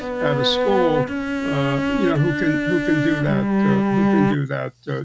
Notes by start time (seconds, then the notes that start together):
0.00 B3
1.08 C#4
2.16 D4
3.26 G3